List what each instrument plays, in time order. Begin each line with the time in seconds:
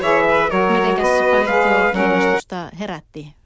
0.00 bassoon E3, saxophone G#4, violin C#5, trumpet E5
0.29 violin B4
0.48 bassoon F#3, saxophone F#4, violin A#4, trumpet C#5
0.98 bassoon B3, violin B4, trumpet D#5
1.45 bassoon G#3, saxophone G#4, trumpet F5
1.91 bassoon F#3, saxophone C#4, violin A#4, trumpet F#5